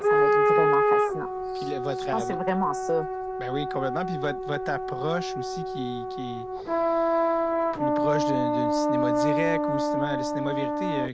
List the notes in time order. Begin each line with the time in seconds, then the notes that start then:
0.00 G#4
1.09 F#4
6.66 E4
7.76 D4